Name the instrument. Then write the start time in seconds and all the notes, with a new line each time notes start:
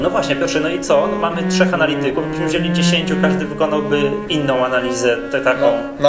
cello
0.02 C#4
0.87 G#3
1.33 F#3
1.73 C#3
2.13 D#3
2.57 F3
2.99 F#3
3.44 G#3
4.29 C4
5.12 C#4